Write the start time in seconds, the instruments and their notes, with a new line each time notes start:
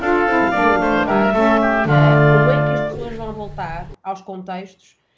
0.00 double bass D4, saxophone F4, oboe A4, clarinet F5
0.27 double bass C4, saxophone E4
0.51 double bass A#3, saxophone D4, oboe D5
0.80 double bass A3, oboe C5
1.06 double bass G3, oboe A#4, clarinet E5
1.33 double bass A3, saxophone C#4, oboe A4
1.61 oboe G4
1.85 double bass D3, saxophone A3, oboe F4, clarinet D5